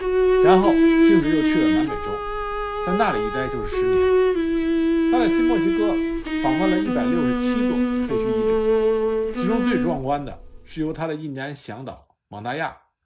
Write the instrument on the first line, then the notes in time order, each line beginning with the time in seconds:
viola
0.00 F#4
0.63 E4
1.23 D#4
1.87 G#4
3.72 F#4
4.35 E4
6.25 D#4
6.85 B3
8.08 A3
9.34 B3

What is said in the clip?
然后径直又去了南美洲，在那里一待就是十年。他在新墨西哥访问了一百六十七座废墟遗址，其中最壮观的是由他的印第安向导蒙大亚